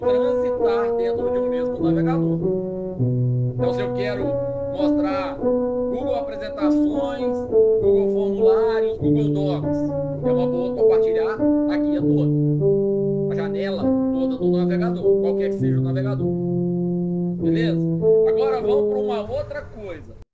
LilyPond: \new Staff \with { instrumentName = "tuba" } { \time 4/4 \tempo 4 = 100 b4 ais4 b4 e4 | fis4 b,4 b4 cis'4 | d'8 cis'8 b4 cis'4 d'8 cis'8 | b8 a8 g4 a4 d4 |
d'8 cis'8 b4 a4 d'4 | d4 g2 c'4 | f4 g4 c4 f4~ | f4 e4 a4 gis4 | }